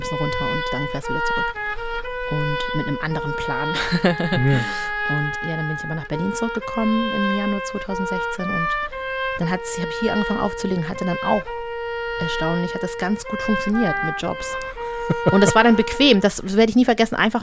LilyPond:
\new Staff \with { instrumentName = "oboe" } { \time 4/4 \tempo 4 = 118 b'2 ais'4 gis'8 ais'8 | b'2 ais'2 | gis'1 | ais'4 c''2~ c''8 ais'8~ |
ais'8 d''4 c''4 ais'4.~ | ais'4. c''4 ais'4.~ | ais'2 c''4 g'4 | c''4 ais'2. | }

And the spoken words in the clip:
bisschen runter und dann fährst du wieder zurück. Und mit einem anderen Plan. Und ja, dann bin ich aber nach Berlin zurückgekommen im Januar 2016 und dann habe ich hier angefangen aufzulegen, hatte dann auch erstaunlich, hat das ganz gut funktioniert mit Jobs. Und das war dann bequem, das werde ich nie vergessen, einfach